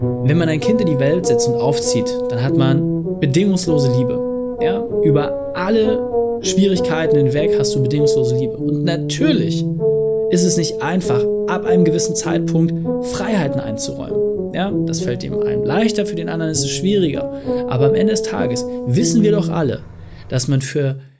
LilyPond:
\new Staff \with { instrumentName = "tuba" } { \time 4/4 \tempo 4 = 98 b,4 b4 ais4 b4 | e4 fis4 b4. ais8 | gis8 cis'4 b8 ais8 fis8 b8 a8 | gis4 a4 d4 e4 |
a2 gis4 a4 | e4 b4 cis'4 gis8 fis8 | e8 fis8 gis2 cis4 | cis'8 b8 a4 b4 e4 | }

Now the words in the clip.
Wenn man ein Kind in die Welt setzt und aufzieht, dann hat man bedingungslose Liebe. Ja, über alle Schwierigkeiten hinweg hast du bedingungslose Liebe. Und natürlich ist es nicht einfach, ab einem gewissen Zeitpunkt Freiheiten einzuräumen. Ja, das fällt dem einen leichter, für den anderen ist es schwieriger. Aber am Ende des Tages wissen wir doch alle, dass man für